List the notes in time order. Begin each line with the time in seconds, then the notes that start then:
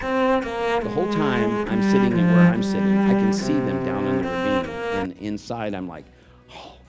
0.01 C4
0.42 A#3
0.82 G#3
1.69 G3
2.13 F3
2.54 G3
3.41 C3
4.23 C4
4.64 A#3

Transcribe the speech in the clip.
the whole time I'm sitting in where I'm sitting, I can see them down in the ravine. And inside, I'm like,